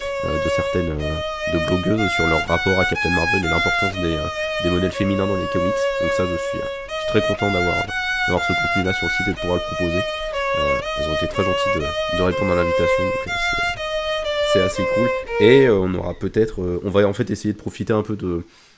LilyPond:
\new Staff \with { instrumentName = "violin" } { \time 4/4 \tempo 4 = 122 cis''2 dis''2 | f''4 fis''4 gis''4 f''4 | dis''2 cis''2~ | cis''2 dis''4 f''4 |
fis''4 f''4 fis''4 dis''4~ | dis''4 cis''4 dis''4 cis''4 | dis''4 c''2 f''4 | dis''4 d''4 c''4 ais'4 | }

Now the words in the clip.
de certaines de blogueuses sur leur rapport à Captain Marvel et l'importance des, des modèles féminins dans les comics. Donc ça, je suis, je suis très content d'avoir d'avoir ce contenu-là sur le site et de pouvoir le proposer. Euh, elles ont été très gentilles de, répondre à l'invitation, donc euh, c'est euh, c'est assez cool. Et on aura peut-être, on va en fait essayer de profiter un peu de,